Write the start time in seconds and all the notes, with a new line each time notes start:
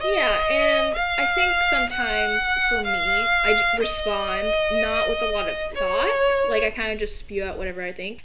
0.00 D#5
0.94 F5
1.90 F#5
2.84 F5
3.81 D#5
5.75 C#5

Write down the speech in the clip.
Yeah and i think sometimes for me I respond not with a lot of thought. Like i kind of just spew out whatever i think.